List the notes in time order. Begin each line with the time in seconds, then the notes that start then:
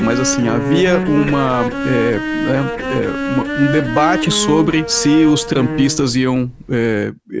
0.00 C#4
0.42 C#3
0.86 F#3
1.06 G#3
1.29 A#3
1.50 B3
1.71 C#4
2.13 D#4
2.57 A#3
2.80 C4
3.05 C#4
3.45 D4
3.85 D#4
4.25 G#3
4.73 A#3
5.55 D#3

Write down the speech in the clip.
mas assim, havia uma, é, é, uma um debate sobre se os trampistas iam é,